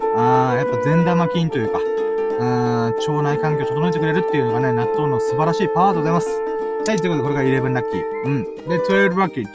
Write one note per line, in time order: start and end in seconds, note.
0.00 0.47 A4
0.47 1.45 B4
1.49 8.66 A4
8.66 9.14 B4